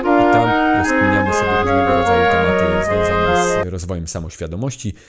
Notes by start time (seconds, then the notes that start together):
0.00 D4 F4 A#4 F5
0.43 D#4 F#5
0.82 C4 G#4 G#5
1.25 G#3 G#4 C5
1.44 F#5
1.63 C#4 C#5 F5
1.85 C4
2.04 A#3 A#4
2.27 G#3
2.45 F#3 D#5
2.85 G#3 G#4 C5
3.25 F3 F5
3.46 D#5